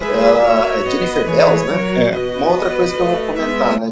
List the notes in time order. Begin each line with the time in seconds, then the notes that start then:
0.00 G#3 G#4 B4 E5
0.42 A#3 F#4 C#5
0.84 B3 D#5
1.05 B4
1.26 E3 G#4 C#5
1.67 F#3 F#4 A#4
2.10 B2 B4 D#5
2.49 B3
2.96 A3
3.35 G#3 B3 E5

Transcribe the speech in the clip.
Ela é Jennifer Bells, né? É. Uma outra coisa que eu vou comentar, né?